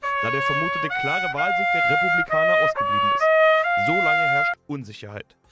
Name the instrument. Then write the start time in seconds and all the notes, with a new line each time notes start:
trumpet
0.02 C#5
0.89 F#5
1.37 F5
2.29 D#5
2.76 C#5
3.20 D#5
3.63 F5